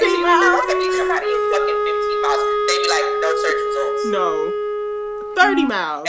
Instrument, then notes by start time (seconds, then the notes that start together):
clarinet
0.00 F4
0.62 F#4
1.19 G#4
5.41 C#4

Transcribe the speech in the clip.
So you miles. There to be somebody in fucking fifteen miles. They'd be like, no search results, No. Thirty miles.